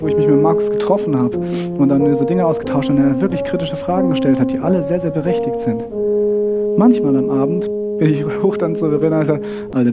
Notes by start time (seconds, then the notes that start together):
0.01 G#3
1.32 F3
1.98 A#3
2.64 C4
3.30 C#4
3.94 C4
4.62 C#4
5.25 A#3
5.90 G#3